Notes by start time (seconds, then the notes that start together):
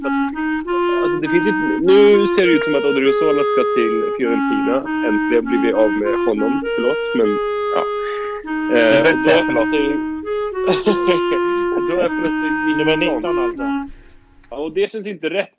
0.00 C#4
0.32 D#4
0.64 F4
1.22 D#4
1.82 C#4
2.10 F4
2.42 A#4
3.01 G#4
4.21 C#4
4.82 D#4
5.42 C#4
5.71 D#4
6.02 F4
6.34 C#4
6.62 A#4
7.21 G#4
8.44 D#4
10.23 G#4
10.51 F#4
10.84 F4
12.04 D#4
13.22 F4
13.54 C#4